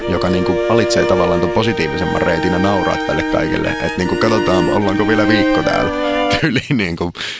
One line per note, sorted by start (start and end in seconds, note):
0.00 1.60 A#3
0.00 1.60 F4
0.00 5.20 A#4
0.00 1.61 D5
1.61 4.01 D#4
1.61 4.02 D#4
1.61 3.62 G5
3.62 3.99 G#5
3.99 4.81 D4
3.99 4.79 F4
3.99 4.79 A#5
4.79 5.60 D#4
4.79 5.61 D#4
4.79 6.01 G5
5.22 5.62 C5
5.61 6.39 B3
5.61 6.39 D4
5.61 6.39 D5
6.02 6.39 F5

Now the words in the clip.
joka niinku valitsee tavallaan tuon positiivisemman reitin ja nauraa tälle kaikille. Että niinku katsotaan, ollaanko vielä viikko täällä tyyliin niinku,